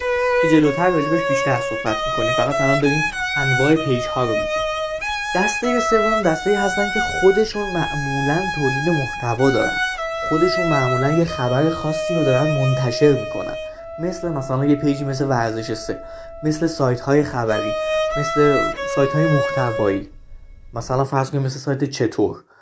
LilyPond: \new Staff \with { instrumentName = "violin" } { \time 4/4 \tempo 4 = 96 b'4 cis''2 dis''4 | e''8 gis''8 fis''4 dis''2 | gis''4 e''4 fis''2 | gis''2. fis''4 |
e''2 dis''2~ | dis''2 e''2~ | e''1 | dis''4 e''4 cis''2 | }